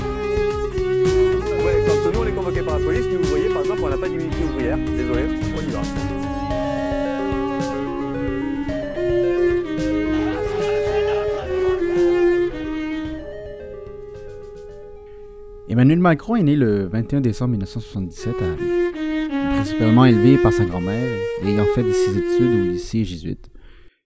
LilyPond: \new Staff \with { instrumentName = "viola" } { \time 4/4 \tempo 4 = 84 gis'4 fis'4 gis'4 fis'4~ | fis'2 dis'2 | cis'1~ | cis'8 f'4 dis'4 gis'4. |
fis'8 f'4 dis'4 gis'4.~ | gis'1~ | gis'4. fis'8 f'8 dis'8 cis'8 dis'8 | f'4 ais'4 gis'8 fis'8 f'4 | }